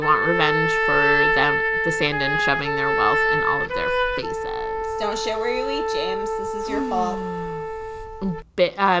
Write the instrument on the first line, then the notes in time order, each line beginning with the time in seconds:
oboe
0.00 A4
2.10 G#4
2.63 A4
3.69 B4
4.22 A4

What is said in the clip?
want revenge for them, the Sandin shoving their wealth in all of their faces. Don't shit where you eat, James. This is your fault. Uh,